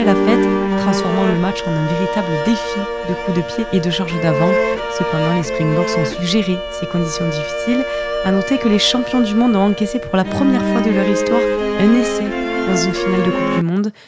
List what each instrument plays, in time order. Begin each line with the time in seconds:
0.00 cello G3, viola A#3, violin D4 G4
0.67 viola G4, violin A#4 D5
1.02 cello A3
1.35 cello A#3, viola F4
4.08 cello A3, violin C5
4.76 cello A#3, violin A#4 D5
5.43 cello A3, violin C5
6.12 cello A#3, violin A#4 D5
10.22 cello G3, viola D#4, violin D#5
10.88 cello G#3, violin G#4 C5
11.57 viola C4, violin D#5
12.26 cello A3, violin F4 F5
12.94 viola A#3, cello A#3, violin C#5
13.29 cello G#3, viola C4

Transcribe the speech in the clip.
à la fête, transformant le match en un véritable défi de coups de pied et de charge d'avant. Cependant, les Springboks ont su gérer ces conditions difficiles. À noter que les champions du monde ont encaissé pour la première fois de leur histoire un essai dans une finale de Coupe du Monde.